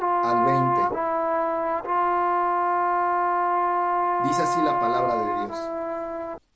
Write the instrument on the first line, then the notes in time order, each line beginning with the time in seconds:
trombone
0.00 F4
0.93 E4
1.84 F4
5.48 E4